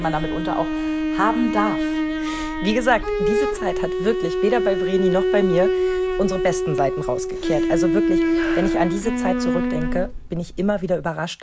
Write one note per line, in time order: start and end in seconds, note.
0.00 3.02 D#4
3.02 3.56 G#4
3.56 7.41 F#4
7.41 9.01 E4
9.03 10.09 B3